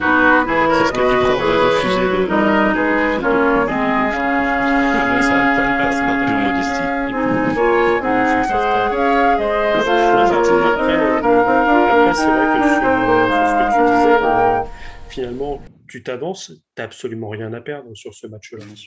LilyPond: <<
  \new Staff \with { instrumentName = "flute" } { \time 4/4 \tempo 4 = 131 b'4. cis''8 dis''4 cis''4~ | cis''4 dis''4 b'4 cis''4 | dis''4 f''2.~ | f''2.~ f''8 gis''8~ |
gis''4. fis''2 f''8~ | f''8 dis''4 f''4 cis''4 dis''8~ | dis''8 f''2 g''4.~ | g''4 f''2 g''4 | }
  \new Staff \with { instrumentName = "oboe" } { \time 4/4 fis'4 gis'8 ais'8 b'2~ | b'4 ais'4 gis'4 f'4 | gis'1~ | gis'1~ |
gis'8 cis''4 gis'4 c''4 cis''8~ | cis''8 c''2 ais'4. | a'8 ais'2.~ ais'8 | c''2 ais'2 | }
  \new Staff \with { instrumentName = "clarinet" } { \time 4/4 dis'4 e'4 fis'4 gis'4 | fis'4 dis'2 cis'4 | c'4 cis'2.~ | cis'2.~ cis'8 dis'8~ |
dis'8 f'4 dis'4 gis'4.~ | gis'4. f'2 dis'8~ | dis'8 d'8 dis'8 f'8 d'8 dis'4.~ | dis'2 d'4 ais4 | }
  \new Staff \with { instrumentName = "bassoon" } { \time 4/4 b4 e4 b,4 e4 | fis4 g4 gis4 ais4 | gis4 cis2.~ | cis2~ cis8 cis'4 c'8~ |
c'8 ais4 c'4 gis4 cis'8~ | cis'8 gis4 a4 ais4 c'8~ | c'8 ais8 c'8 d'8 ais8 dis'4 d'8 | c'8 ais8 gis4 ais4 dis4 | }
>>